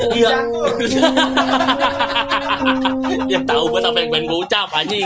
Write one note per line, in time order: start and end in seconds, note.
0.00 0.87 A#3
0.89 1.72 C4
1.72 2.58 C#4
2.59 3.46 C4
3.48 4.35 A#3